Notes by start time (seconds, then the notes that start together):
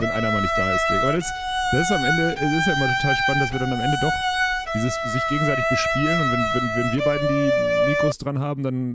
0.00 E5
1.20 F#5
2.35 G5
3.52 F#5
4.66 E5
6.98 D5